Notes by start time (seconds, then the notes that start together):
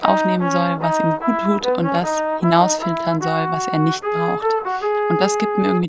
0.02 D#4
0.39 C#4
0.82 D#4
1.20 E4
1.62 B3
1.81 C#4
2.02 D#4
2.42 E4
2.60 D#4
2.80 E4
3.20 F#4
4.02 G#4
4.41 A4
4.64 F#4
4.81 G#4